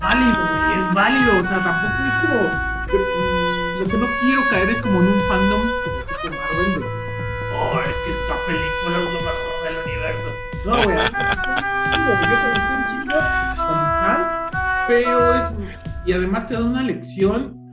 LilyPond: \new Staff \with { instrumentName = "oboe" } { \time 4/4 \tempo 4 = 124 dis'2 gis'4 fis'4~ | fis'2 b'2 | cis''2 b'2~ | b'8 cis''16 dis''16 cis''4 b'2~ |
b'1~ | b'2~ b'8 a'8 g'8 fis'8 | g'2. fis'4 | e'2 fis'4 e'4 | }